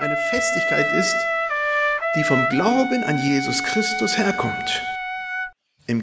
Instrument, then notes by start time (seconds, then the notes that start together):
trumpet
0.00 E5
1.49 D5
2.00 E5
2.50 F#5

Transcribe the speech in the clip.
eine Festigkeit ist, die vom Glauben an Jesus Christus herkommt. Im